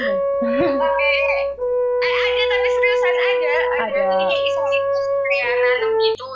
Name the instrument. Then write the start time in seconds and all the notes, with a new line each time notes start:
horn
0.00 C#5
1.57 B4
3.88 C#5
5.43 B4
5.78 A4